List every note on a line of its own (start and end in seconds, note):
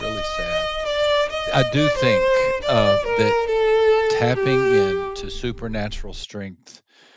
0.00 0.85 D#5
0.85 1.29 D5
1.29 1.73 D#5
1.76 1.95 D5
1.95 2.60 C5
2.62 3.04 D5
3.04 3.47 A#4
3.47 4.34 A4
4.34 5.21 G4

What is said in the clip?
really sad. I do think uh, that tapping into supernatural strength,